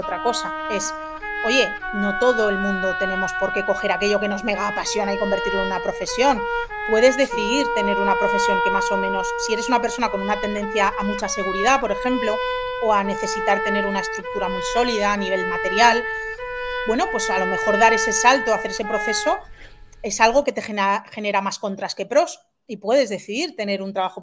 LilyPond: \new Staff \with { instrumentName = "oboe" } { \time 4/4 \tempo 4 = 99 dis'2 gis'4 fis'4~ | fis'2.~ fis'8 gis'8 | ais'2 b'8 ais'8 gis'4 | ais'1~ |
ais'8 b'4 a'8 b'8 cis''4 b'8~ | b'4. a'2 b'8~ | b'4 a'2 b'4 | a'2. gis'4 | }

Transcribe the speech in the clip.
otra cosa. Es, oye, no todo el mundo tenemos por qué coger aquello que nos mega apasiona y convertirlo en una profesión. Puedes decidir tener una profesión que más o menos, si eres una persona con una tendencia a mucha seguridad, por ejemplo, o a necesitar tener una estructura muy sólida a nivel material, bueno, pues a lo mejor dar ese salto, hacer ese proceso, es algo que te genera, más contras que pros y puedes decidir tener un trabajo